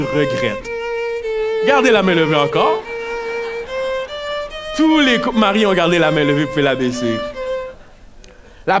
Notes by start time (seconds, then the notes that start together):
0.00 C5
0.63 A#4
1.22 A4
2.02 A#4
2.51 A4
2.84 A#4
3.66 C5
4.08 D5
4.50 D#5
4.89 D5
5.32 C5
6.92 D5
7.34 C5